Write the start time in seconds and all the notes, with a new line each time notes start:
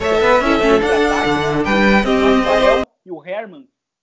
0.00 A3 A4 C#5 E5
0.20 B3 B4
0.40 C#4 E4 A4
0.60 A3 C#4
0.79 D4 F#5
1.25 D3
1.64 G3 B4 G5
2.02 C4 G4 D#5
2.43 G#4 C5
2.62 G4